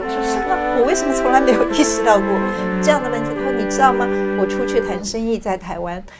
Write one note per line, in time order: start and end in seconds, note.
0.00 0.42 A3
0.00 0.43 C4
0.00 0.82 A4
0.00 0.86 F#5
0.43 0.85 B3
0.43 0.85 D4
0.82 1.26 C4
0.82 2.54 E4
0.82 1.67 G4
0.82 1.28 E5
1.26 1.69 B3
1.26 1.68 D5
1.68 2.11 A3
1.68 3.35 A4
1.68 3.37 C5
2.11 2.53 G3
2.55 2.97 F#3
2.55 5.09 D4
2.97 3.37 D3
3.35 5.06 G3
3.35 5.04 G4
3.35 5.06 B4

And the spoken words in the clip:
我说是吗？我为什么从来没有意识到过这样的问题？他说你知道吗？我出去谈生意在台湾，